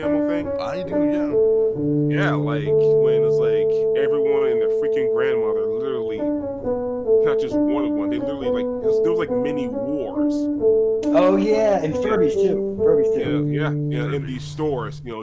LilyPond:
\new Staff \with { instrumentName = "tuba" } { \time 4/4 \tempo 4 = 136 d'4 cis'4 d'4 a4 | d2 a2~ | a1~ | a2 d'8 cis'8 b4 |
a4 d'4. cis'8 b4 | a4 b4 cis'4 d'4 | a4 d'4 cis'4 b8 a8 | g4 a4 d2 | }